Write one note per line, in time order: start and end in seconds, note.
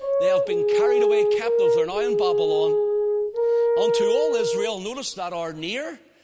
0.00 0.46 C#5
0.46 1.42 G#4
1.42 1.90 A#4
1.92 3.33 G#4
3.33 4.77 A#4